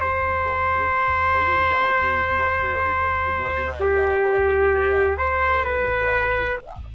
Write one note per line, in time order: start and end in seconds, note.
0.00 3.75 C5
3.79 5.17 G4
5.17 5.64 C5
5.64 6.58 B4